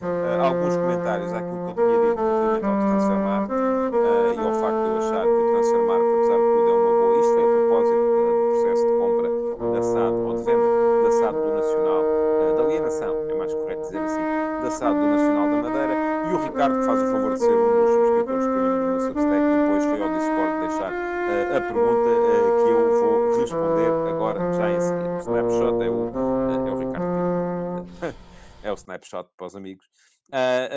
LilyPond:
\new Staff \with { instrumentName = "bassoon" } { \time 4/4 \tempo 4 = 69 f2 ais8 a8 g4 | c'8 ais8 a4 ais2~ | ais2. ais,4 | ais4 dis2. |
dis'4 d'4 dis'4 c'4 | ais4 c'4 d'4 dis'4 | f'4 ais2 e4 | f4 ais,4 c4 f4 | }